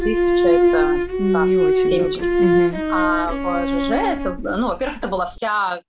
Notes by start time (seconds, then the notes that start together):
0.00 F4
1.08 F#4
2.20 F4
2.72 D#4
3.29 C#4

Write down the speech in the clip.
тысяча это так, не очень семечки. много. Угу. А в ЖЖ это, ну, во-первых, это была вся